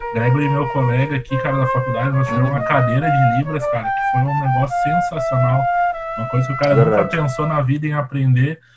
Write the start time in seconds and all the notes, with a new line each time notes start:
0.00 A#4
1.29 C5
2.11 C#5
2.57 D#5
3.00 F5
3.44 C#5
3.59 D5
3.82 G5
4.26 A5
4.44 G5
4.69 F5
5.14 E5
5.52 F5
5.92 E5